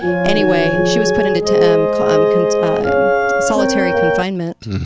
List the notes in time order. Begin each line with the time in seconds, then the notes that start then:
0.00 F3 F4 C#5 G#5
0.32 D#3 F#4
0.73 F3 G#4
1.05 F#3
1.40 G#3 C5 D#5
2.83 C#4 C#5 F5
3.53 C4 A#4 G5
3.93 A#3